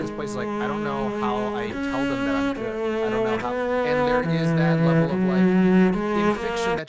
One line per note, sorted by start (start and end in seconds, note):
0.00 1.69 G#3
1.72 2.55 C#4
2.55 3.40 A3
3.40 4.24 B3
4.24 5.08 E3
5.10 5.93 F#3
5.93 6.36 G#3
6.36 6.78 A#3